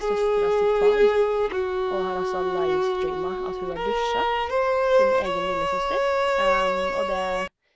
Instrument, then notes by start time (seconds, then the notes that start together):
violin
0.00 G#4
1.51 F#4
3.75 A#4
4.49 C5
5.24 C#5